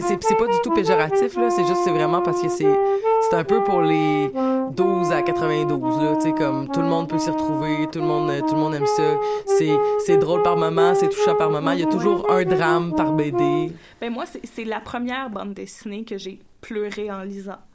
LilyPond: \new Staff \with { instrumentName = "saxophone" } { \time 4/4 \tempo 4 = 140 f'8 a'8 ais'8 e'8 a'8 g'8 f'4~ | f'2 g'4 a'4 | g'2 c'4 f'4~ | f'4. dis'2 cis'8~ |
cis'8 dis'2 f'4 dis'8~ | dis'8 gis'4. g'8 gis'4 g'8 | gis'4 g'4 gis'4 cis'8 dis'8 | f'8 gis'8 fis'8 f'8 dis'4 f'4 | }